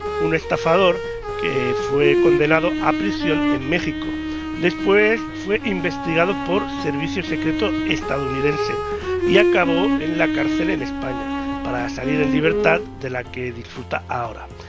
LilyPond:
\new Staff \with { instrumentName = "viola" } { \time 4/4 \tempo 4 = 150 gis'4 ais'2 gis'4~ | gis'4 f'4 dis'2 | d'4 dis'2.~ | dis'2 cis'2~ |
cis'2 dis'2 | gis'2~ gis'8 fis'8 f'4 | cis'4 dis'2 cis'4~ | cis'2 c'4 gis4 | }